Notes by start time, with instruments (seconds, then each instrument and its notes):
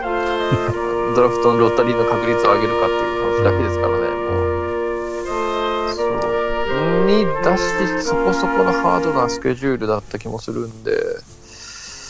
0.00 bassoon A3, clarinet F4, oboe C5, flute F5
0.38 flute D#5
0.72 bassoon A#3, oboe A#4, flute D5
5.24 bassoon A3, oboe C5, flute D#5
5.95 bassoon A#3, oboe A#4, flute D5
6.64 bassoon D#3, clarinet G4, flute C5
7.34 bassoon F3, clarinet F4, oboe A4
7.72 clarinet D#4
8.02 bassoon A#3, clarinet C#4, oboe F4, flute A#4